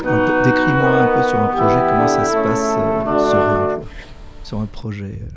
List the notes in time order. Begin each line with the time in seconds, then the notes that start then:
0.00 B2 D#4 F#4 B4
0.77 D#3 B3
1.52 E3 E4 G4
1.94 D3
2.29 C#3 A3 A4
3.04 D3 D4 F#4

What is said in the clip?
Décris-moi un peu sur un projet comment ça se passe ce réemploi? Sur un projet